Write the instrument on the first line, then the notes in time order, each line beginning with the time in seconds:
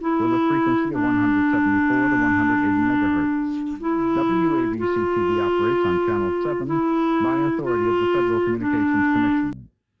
clarinet
0.00 E4
0.92 D4
3.80 E4
4.77 F4
6.66 E4
7.62 F4
8.58 D4